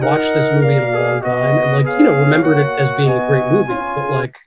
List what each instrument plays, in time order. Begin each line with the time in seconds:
0.00 tuba D#4, trombone A#4, horn D#5, trumpet F#5
0.61 tuba A#3, horn D5, trumpet F5
0.93 trombone G#4
1.21 tuba B3, trombone F#4, horn D#5, trumpet D#5
1.83 trombone G#4, horn C#5, trumpet F5
2.42 tuba A#3, trombone F#4, trumpet F#5
3.03 tuba B3, horn D#5, trumpet G#5
3.68 tuba C#4, trombone F4, horn C#5
3.99 horn G#4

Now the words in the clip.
watched this movie in a long time, and like you know remembered it as being a great movie, but like